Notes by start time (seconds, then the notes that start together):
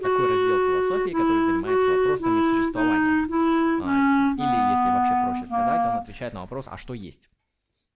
0.00 F#4
1.10 E4
1.63 F#4
2.19 E4
2.72 D#4
3.28 E4
3.82 C#4
4.35 B3
5.48 A#3